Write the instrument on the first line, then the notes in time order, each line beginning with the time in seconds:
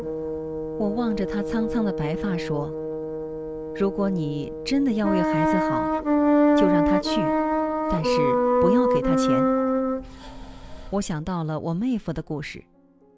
bassoon
0.00 D#3
5.02 D#4
6.03 D4
7.03 D#4
8.01 B3
9.00 C4